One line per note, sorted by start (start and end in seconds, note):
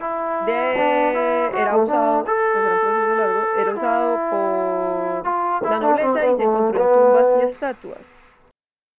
0.00 0.75 E4
0.77 1.14 D4
1.14 1.51 E4
1.52 1.70 F#4
1.70 1.86 A3
1.86 2.24 D4
2.26 3.75 A4
3.75 5.24 E4
5.24 5.61 F4
5.64 5.81 E4
5.81 6.00 D4
6.00 6.18 C4
6.19 6.37 B3
6.37 6.74 A3
6.76 7.51 B3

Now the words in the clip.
de, era usado, pues era un proceso largo, era usado por la nobleza y se encontró en tumbas y estatuas.